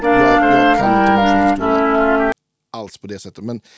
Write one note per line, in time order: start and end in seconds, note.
0.00 0.39 A#3
0.00 0.79 D4
0.00 0.41 D5
0.00 0.81 F5
0.39 0.78 A3
0.39 0.76 C5
0.76 1.56 G3
0.76 1.19 E4
0.76 1.54 A#4
0.76 1.16 G5
1.16 1.56 D4
1.16 1.55 F5
1.56 2.32 A3
1.56 2.32 C#4
1.56 1.98 E4
1.56 2.32 E5
1.98 2.17 F4
2.18 2.32 G4